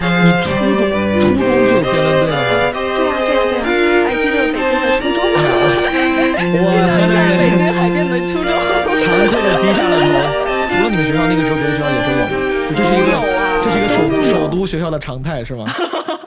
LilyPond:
<<
  \new Staff \with { instrumentName = "violin" } { \time 4/4 \tempo 4 = 132 f''4 d''2 c''4 | dis''4 f''4 dis''2 | f''4 g''4 a''4 ais''4 | g''2 a''2~ |
a''2~ a''8 f''4 g''8~ | g''8 a''8 ais''2 a''4 | g''8 f''8 g''2. | f''8 g''16 gis''16 g''4 f''4 dis''4 | }
  \new Staff \with { instrumentName = "violin" } { \time 4/4 c''2 b'4 g'4 | c''4 d''4 c''2 | ais'2 c''4 d''4~ | d''4 c''2.~ |
c''2~ c''8 d''4 ais'8~ | ais'8 dis''4 d''8 dis''8 d''8 dis''8 f''8 | ais'2 d''4 g'4 | c''4 ais'4. gis'8 g'4 | }
  \new Staff \with { instrumentName = "viola" } { \time 4/4 gis'4 g'4. f'8 dis'4 | g'4 gis'4 g'4 gis'4 | f'4 dis'2 f'4~ | f'4 e'4 f'2~ |
f'2.~ f'8 dis'8 | f'8 g'4 f'4 g'4 f'8 | dis'2 d'4 dis'4~ | dis'2 d'4 ais4 | }
  \new Staff \with { instrumentName = "cello" } { \time 4/4 f4 g4 g,4 c4 | c'4 b4 c'2 | d'4 dis'4 c'4 ais4~ | ais4 c'4 f2~ |
f2~ f8 ais4 dis'8 | d'8 c'4 d'4 ais8 c'8 d'8 | dis'4. d'8 c'8 b8 c'8 ais8 | gis4 ais4 ais,4 dis4 | }
>>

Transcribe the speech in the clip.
你初中初中就有辩论队了吗？对呀、对呀、对呀、哎，这就是北京的初中。介绍一下北京海淀的初中。惭愧的低下了头。除了你们学校，那个时候别的学校也会有吗？就这是一个，有啊这是一个首首都学校的常态是吗？